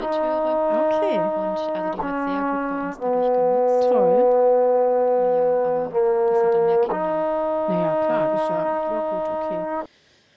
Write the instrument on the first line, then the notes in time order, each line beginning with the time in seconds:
trombone
0.00 D#4
2.01 C#4
2.96 B3
5.90 A#3
6.90 D#4